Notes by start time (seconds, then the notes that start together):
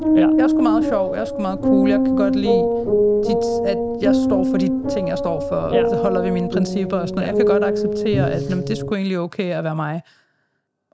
0.00 D#4
0.81 C#4
1.63 C4
2.45 A#3
2.86 G#3
3.24 A#3
4.02 C4
4.84 C#4
5.71 A#3
6.51 F#3
7.30 G#3
8.13 C#3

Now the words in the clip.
Ja. Jeg er sgu meget sjov, jeg er sgu meget cool, jeg kan godt lide, de, at jeg står for de ting, jeg står for, Ja. holder ved mine principper og sådan noget. Ja. Jeg kan godt acceptere, at jamen, det sgu egentlig okay at være mig.